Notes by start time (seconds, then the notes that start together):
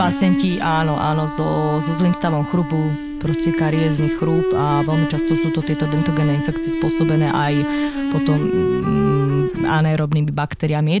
0.00 C#4
0.47 D4
3.26 E4
3.72 D4
3.97 E4
4.19 F#4
4.68 E4
4.89 D4
5.12 E4
5.61 D4
6.51 E4
7.47 D4
7.92 C#4
8.37 F#4
8.82 G4
9.28 F#4
9.55 E4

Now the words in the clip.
pacienti, áno, áno, so, so zlým stavom chrupu, proste kariézny chrúp a veľmi často sú to tieto dentogénne infekcie spôsobené aj potom mm, anaerobnými baktériami.